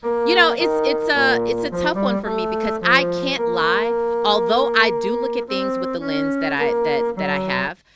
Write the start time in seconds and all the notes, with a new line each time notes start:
0.03 A#3
0.57 D#3
1.13 A#2
1.71 F3
1.93 G3
2.24 A3
2.80 F3
3.36 A#3
5.47 C4
5.99 C#4
6.58 A#3
7.15 F#3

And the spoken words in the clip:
you know, it's it's a it's a tough one for me because I can't lie. Although I do look at things with the lens that I that that I have,